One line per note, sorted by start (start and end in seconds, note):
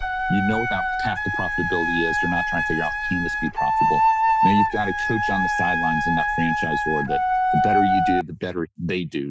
0.00 1.15 F#5
1.15 3.50 G#5
3.56 4.70 A5
4.70 7.05 G#5
7.06 8.21 F#5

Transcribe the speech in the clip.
You know what that path to profitability is. You're not trying to figure out, can this be profitable? Now you've got a coach on the sidelines in that franchise franchisor that the better you do, the better they do.